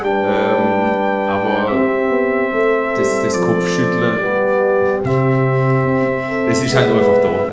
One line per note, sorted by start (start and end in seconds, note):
0.00 1.67 G3
0.00 1.70 D4
0.00 1.67 G5
0.07 1.68 B4
1.67 2.08 C4
1.67 4.20 C4
1.67 2.51 G4
1.67 3.33 E5
2.08 2.50 B3
2.52 2.94 A3
2.52 4.15 A4
2.96 3.34 G3
3.33 4.16 F3
3.33 4.99 D5
4.15 4.99 G3
4.15 5.03 B3
4.15 6.24 G4
5.03 5.84 C3
5.03 6.67 C4
5.03 7.49 E5
5.84 6.67 C4
6.27 6.67 A4
6.67 7.49 G#3
6.67 7.49 B3
6.67 7.49 B4